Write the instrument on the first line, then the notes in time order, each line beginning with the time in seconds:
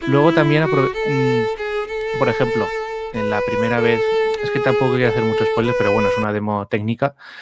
violin
0.01 E4
0.63 F#4
0.93 A4
1.57 G#4
1.88 A4
3.14 B4
3.76 A4
4.37 G#4
5.01 A4
5.62 B4